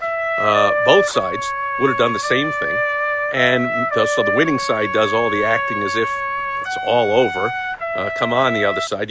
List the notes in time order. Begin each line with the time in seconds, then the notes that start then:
0.00 E5
0.54 D5
1.13 C#5
2.22 D5
3.35 E5
3.90 D5
4.44 C#5
6.64 F#5
7.80 E5